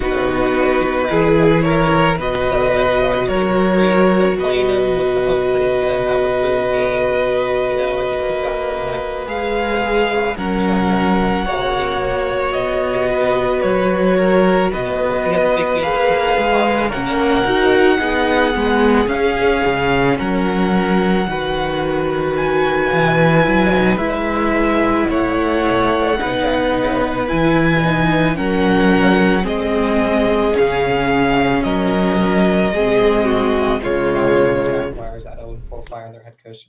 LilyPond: <<
  \new Staff \with { instrumentName = "violin" } { \time 4/4 \tempo 4 = 55 b'4. cis''8 dis''4 cis''4 | dis''1~ | dis''8 f''4 fis''2 dis''8~ | dis''8 cis''4 dis''4 f''4 fis''8~ |
fis''4. f''4 fis''4.~ | fis''8 gis''4. e''4 fis''4~ | fis''4 gis''4 fis''4 dis''4 | f''4 dis''2 cis''4 | }
  \new Staff \with { instrumentName = "violin" } { \time 4/4 fis'4 gis'8 ais'8 b'4 ais'4 | b'1~ | b'4. ais'4 cis''4. | b'4 ais'8 b'2 ais'8~ |
ais'8 gis'2 ais'4 b'8~ | b'2. cis''4 | b'2 ais'4 gis'4~ | gis'4 ais'4 gis'8 fis'8 f'4 | }
  \new Staff \with { instrumentName = "viola" } { \time 4/4 dis'4 e'4 fis'2~ | fis'1~ | fis'8 gis'4 cis'4 fis'4.~ | fis'2~ fis'8 gis'4 cis'8 |
fis'8 dis'8 b8 cis'2 fis'8~ | fis'4. e'16 dis'16 e'2 | dis'4 e'8 dis'8 cis'4 c'4 | cis'2 c'4 gis4 | }
  \new Staff \with { instrumentName = "cello" } { \time 4/4 b4 e4 b,4 fis4 | b,2.~ b,8 ais8~ | ais8 gis4 fis4 ais4 b8~ | b8 fis4 b4 ais8 gis8 ais8 |
dis'8 b8 gis8 cis'8 cis8 fis4 dis8~ | dis4 e8 fis8 gis4 a4 | b4 e4 fis4 gis4 | cis4 fis4 gis4 cis4 | }
>>